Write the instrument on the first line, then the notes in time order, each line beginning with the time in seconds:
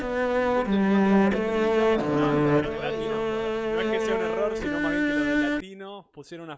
cello
0.00 B3
0.66 G3
1.33 A3
2.00 D3
2.64 A3
4.63 D4